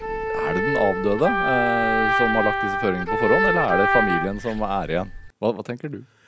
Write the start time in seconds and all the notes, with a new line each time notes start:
0.00 A4
1.22 G4
3.06 A4
3.68 G4